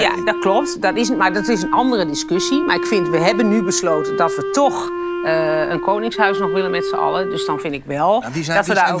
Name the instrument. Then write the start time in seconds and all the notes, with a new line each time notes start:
clarinet
0.00 F4
0.78 D#4
2.31 F4
3.84 G4
4.62 F4
6.14 G4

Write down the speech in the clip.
Ja, dat klopt. Dat is, maar dat is een andere discussie. Maar ik vind, we hebben nu besloten dat we toch een koningshuis nog willen met z'n allen. Dus dan vind ik wel wie zijn- dat we daar zijn ook...